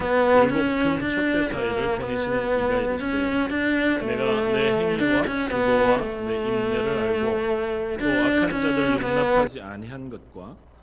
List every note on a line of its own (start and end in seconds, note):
0.00 0.49 B3
0.49 0.99 C#4
1.00 1.50 D4
1.52 2.01 A#3
2.01 3.00 B3
3.00 3.50 C#4
3.50 4.00 D4
4.00 4.99 A3
4.99 5.24 D4
5.26 5.50 C#4
5.50 5.99 B3
5.99 7.99 A3
7.99 8.49 D4
8.50 9.00 C#4
9.01 9.47 B3